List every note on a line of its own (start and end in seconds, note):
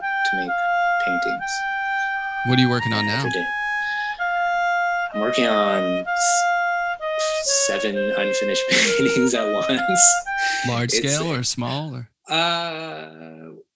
0.00 0.46 G5
0.46 1.39 F5
1.39 2.78 G5
2.78 3.23 A#5
3.23 4.16 G#5
4.18 5.11 F5
5.11 6.04 D#5
6.05 6.98 F5
6.99 7.45 D#5
7.45 7.92 C#5
7.93 8.84 C5
8.84 9.31 A#4
9.32 9.75 D#5
9.75 10.22 F5
10.25 10.71 G5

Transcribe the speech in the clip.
to make paintings what are you working on now? every day. I'm working on seven unfinished paintings at once. Large It's- scale or small or Uh,